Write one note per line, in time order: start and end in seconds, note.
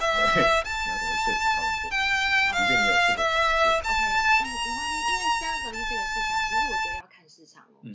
0.00 0.64 E5
0.64 1.90 A5
1.90 2.52 G5
2.52 3.16 F5
3.17 3.81 E5
3.84 4.44 A5
4.44 5.72 A#5
5.73 7.00 A5